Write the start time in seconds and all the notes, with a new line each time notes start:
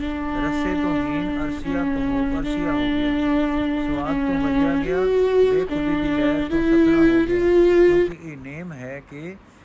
0.00 D4
1.63 C#4
2.43 D4
4.04 C#4
4.84 F#4
5.69 D4
6.49 E4
7.27 F4